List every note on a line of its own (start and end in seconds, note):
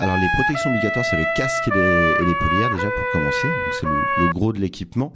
0.00 0.53 G#5
0.53 1.69 E5
1.69 2.21 D5
2.21 2.73 C#5
2.77 3.82 B4
3.84 4.32 C#5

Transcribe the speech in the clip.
Alors les protections obligatoires, c'est le casque et les, et les polières déjà pour commencer. Donc c'est le, le, gros de l'équipement.